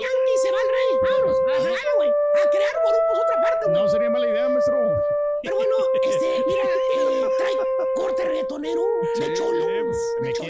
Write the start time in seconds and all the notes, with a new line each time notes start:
0.00 C5
1.83 D5
2.73 E5
3.63 D5
5.45 C5
8.63 A#4